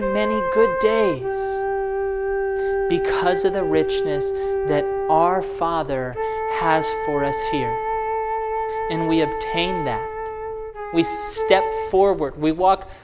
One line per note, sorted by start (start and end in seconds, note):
0.00 1.16 C5
1.16 6.11 G4
6.14 10.74 A4
10.74 11.32 G#4
11.35 11.94 A4